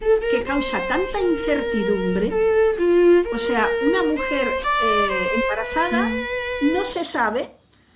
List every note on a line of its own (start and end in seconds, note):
0.01 0.21 A4
0.21 0.44 A#4
0.45 1.14 C5
1.16 2.30 A#4
2.30 2.76 A4
2.78 3.24 F4
3.24 4.16 A#4
4.16 4.63 C5
4.63 5.09 D5
5.09 5.54 C5
5.54 6.93 B4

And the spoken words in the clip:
que causa tanta incertidumbre. O sea, una mujer eh, embarazada no se sabe